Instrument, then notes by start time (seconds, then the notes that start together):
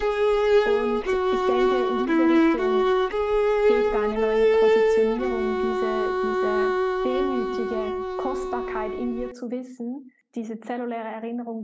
violin
0.00 G#4
1.05 F#4
2.07 E4
2.58 F#4
3.11 G#4
4.14 A4
5.18 F#4